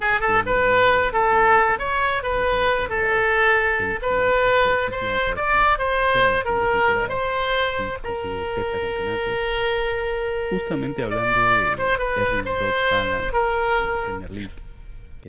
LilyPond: \new Staff \with { instrumentName = "oboe" } { \time 4/4 \tempo 4 = 135 gis'8 a'8 b'4. a'4. | cis''4 b'4. a'4.~ | a'4 b'2 c''4 | d''4 c''4. ais'4. |
c''2 ais'2~ | ais'1~ | ais'4 d''4. c''8 b'4 | c''2 ais'2 | }